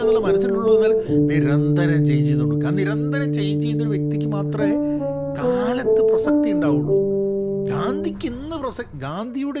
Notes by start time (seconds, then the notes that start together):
0.00 A3
0.24 G3
0.62 A3
1.08 D3
4.58 D4
4.98 C#4
5.41 B3
5.84 A3
6.24 D4
6.63 D3
6.86 G3